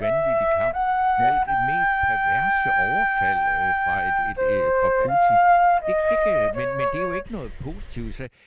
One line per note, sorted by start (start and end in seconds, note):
0.00 0.72 E5
0.73 1.45 F#5
1.46 4.35 G5
4.36 5.08 C5
5.08 5.80 F5
5.81 6.53 D#5
6.54 7.26 C#5